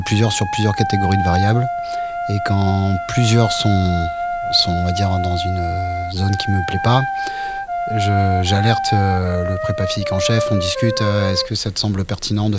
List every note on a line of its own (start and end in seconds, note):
0.00 0.76 G#5
0.76 1.52 G5
1.52 6.14 F5
6.16 7.66 G5
7.66 8.43 F5
8.44 9.21 G5
9.21 9.98 D#5
9.99 10.73 D5
10.73 11.50 C5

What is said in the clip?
plusieurs sur plusieurs catégories de variables. Et quand plusieurs sont, sont on va dire, dans une euh, zone qui me plaît pas, j'alerte euh, le prépa physique en chef, on discute, euh, est-ce que ça te semble pertinent de